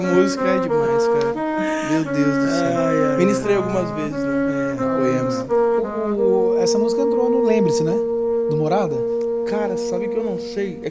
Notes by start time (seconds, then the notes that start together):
0.02 C#4
0.36 C4
0.68 A#3
1.34 D#4
2.04 C#4
2.73 C4
3.41 G#3
4.09 C#4
4.76 C4
5.48 A#3
5.81 G#3
6.15 A#3